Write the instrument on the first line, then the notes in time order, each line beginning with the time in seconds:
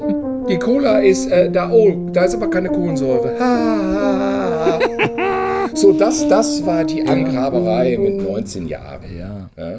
tuba
0.00 D4
0.22 C4
0.42 B3
0.88 C4
1.34 F3
2.20 F4
2.40 E4
2.67 D4
2.87 C4
3.08 A#3
3.54 D#4
3.99 C4
4.41 A#3
5.72 D#4
6.17 D4
6.62 D#4
7.05 C4
7.51 F3
7.96 G3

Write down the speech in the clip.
die Cola ist äh, da, oh, da ist aber keine Kohlensäure. Ha, ha, ha. so, das, das war die Angraberei mit 19 Jahren. Ja.